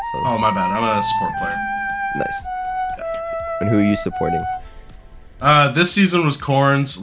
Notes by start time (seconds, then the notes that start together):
0.00 A#5
0.80 A5
1.33 G5
2.42 F#5
2.99 E5
4.08 F#5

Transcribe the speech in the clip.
So Oh, my bad. I'm a support player. nice. Yeah. And who are you supporting? Uh, this season was Corns.